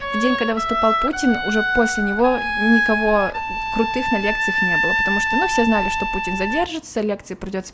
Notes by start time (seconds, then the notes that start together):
0.00 C#5
0.56 E5
1.12 F#5
2.23 G#5
3.33 A5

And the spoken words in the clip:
В день, когда выступал Путин, уже после него никого крутых на лекциях не было, потому что, ну, все знали, что Путин задержится, лекции придется